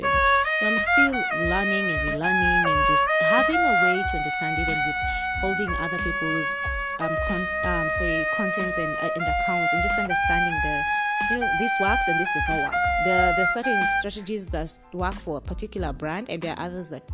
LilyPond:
\new Staff \with { instrumentName = "trumpet" } { \time 4/4 \tempo 4 = 137 cis''4 dis''4 f''8 fis''8 dis''4~ | dis''4 gis''4 cis''4 dis''4 | f''4 fis''2.~ | fis''4 cis''2. |
dis''1~ | dis''4 f''2 g''4 | gis''2 g''2 | gis''8 g''8 f''2 g''4 | }